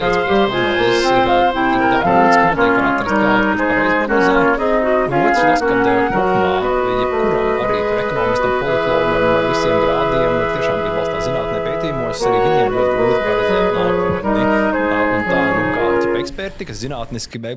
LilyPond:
<<
  \new Staff \with { instrumentName = "flute" } { \time 4/4 \tempo 4 = 118 f''4 gis''4 g''8 f''8 g''4 | f''4 cis''2 c''4 | cis''4 dis''4 f''4 fis''4~ | fis''4 dis''2.~ |
dis''4 e''2.~ | e''1 | fis''4 dis''2 cis''4 | dis''4 c''4 cis''4 ais'4 | }
  \new Staff \with { instrumentName = "oboe" } { \time 4/4 c''2.~ c''8 ais'8 | a'4 f'4 ais'4 gis'4 | fis'8 f'8 dis'4 gis'4 fis'8 gis'8 | ais'4 b'2.~ |
b'1~ | b'1 | cis''4 b'2. | ais'4 gis'2. | }
  \new Staff \with { instrumentName = "clarinet" } { \time 4/4 gis'8 g'8 f'2 e'4 | c'4 cis'4 dis'2 | cis'4 gis'8 fis'8 f'8 dis'8 cis'4 | fis'2. gis'4 |
a'8 fis'8 gis'2.~ | gis'1 | fis'2 gis'2 | dis'2 cis'8 dis'8 f'4 | }
  \new Staff \with { instrumentName = "bassoon" } { \time 4/4 f8 g8 gis8 ais8 c'4 c4 | f4 ais8 gis8 g4 gis4 | ais4 c'4 cis'8 b8 ais4 | fis4 b4 a4 gis4 |
b4 e2.~ | e1 | ais4 b8 ais8 gis8 fis8 f4 | g4 gis4 f4 cis4 | }
>>